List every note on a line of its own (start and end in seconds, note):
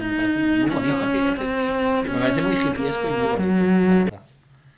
0.00 0.68 D#4
0.69 1.36 C#4
1.36 2.05 C4
2.07 2.75 C#4
2.76 3.38 A#3
3.38 4.06 F#3